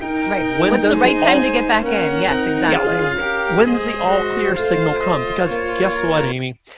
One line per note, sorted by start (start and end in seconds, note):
0.00 0.92 D#4
0.00 1.81 D#4
0.00 0.92 A#4
0.00 0.91 G5
0.91 1.82 G#3
0.91 1.84 C5
0.91 1.82 G#5
1.81 2.27 A#3
1.81 2.27 C#4
1.81 2.71 A#4
1.81 2.74 F#5
2.28 2.73 C4
2.28 2.72 D#4
2.71 3.64 C#4
2.71 3.18 F4
2.71 3.16 G#4
2.71 3.64 F5
3.16 3.64 G4
3.16 3.62 A#4
3.64 4.56 G#3
3.64 4.08 G#4
3.64 5.93 C5
3.64 4.54 D#5
4.08 4.53 F#4
4.54 5.47 A3
4.54 6.32 F4
4.54 4.99 F5
4.99 5.44 D#5
5.44 6.32 A#3
5.44 6.32 C#5
5.93 6.32 A#4